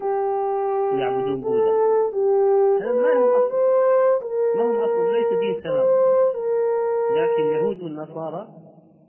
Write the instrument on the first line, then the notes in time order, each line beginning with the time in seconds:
horn
0.00 G4
1.42 A4
2.12 G4
2.83 B4
3.50 C5
4.21 A#4
5.66 C5
6.33 A#4